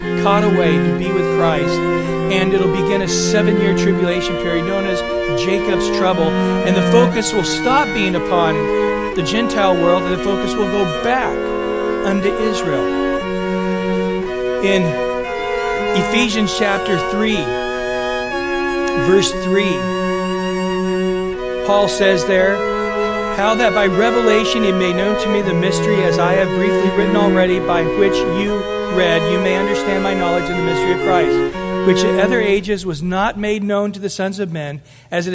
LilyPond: <<
  \new Staff \with { instrumentName = "violin" } { \time 4/4 \tempo 4 = 59 gis'4 c''4. ais'8 a'4 | d''2 dis''4 fis''4 | b'4 cis''4 dis''4 cis''4~ | cis''2 dis''4 f''4 |
fis''4 gis''2 ais''4~ | ais''4 dis''4 e''4 fis''8 e''8 | dis''4 cis''2 b'4 | dis''4 f''2 cis''4 | }
  \new Staff \with { instrumentName = "violin" } { \time 4/4 f'4 g'8 f'8 g'4 f'4~ | f'4 ais'2. | gis'4 fis'2 f'4 | fis'4 ais'4 b'2 |
cis''4 dis''4 cis''2~ | cis''4 b'2 cis''4~ | cis''8 b'4. ais'4 fis'4 | b'2 ais'8 gis'8 ais'4 | }
  \new Staff \with { instrumentName = "viola" } { \time 4/4 c'1 | ais4 f'4 ais4 dis'4~ | dis'4 cis'4 b8. ais16 gis4 | ais8 cis'8 fis'2 gis'4 |
fis'2 f'4 fis'4~ | fis'2 gis'4 fis'4~ | fis'8 gis'16 a'16 gis'4 fis'8 e'8 dis'4 | gis'2 fis'8 f'8 fis'4 | }
  \new Staff \with { instrumentName = "cello" } { \time 4/4 f4 e2 f4 | ais4. gis8 fis8 f8 dis4 | gis4 ais4 b2 | ais4 fis4 b4 ais8 gis8 |
ais4 b4 cis'4 fis4~ | fis4 b4 gis4 ais4 | b4 e4 fis4 b,4 | gis4 cis'4 cis4 fis4 | }
>>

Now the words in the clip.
caught away to be with Christ. And it'll begin a seven year tribulation period known as Jacob's trouble. And the focus will stop being upon the Gentile world, and the focus will go back unto Israel. In Ephesians chapter 3, verse 3, Paul says there, How that by revelation he made known to me the mystery, as I have briefly written already, by which you read, you may understand my knowledge in the mystery of Christ, which at other ages was not made known to the sons of men, as it